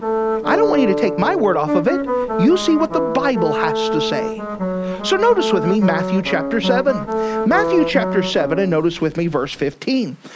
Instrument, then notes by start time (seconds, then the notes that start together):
bassoon
0.00 A3
0.41 D3
1.65 D4
1.83 C#4
2.05 B3
2.27 A3
2.47 G#3
2.88 E3
3.34 A3
4.36 G#3
4.58 F#3
4.98 G#3
5.35 A3
5.80 F#3
6.24 C#3
6.62 F#3
6.87 G#3
7.05 A3
7.50 E3
7.93 F#3
8.33 C#3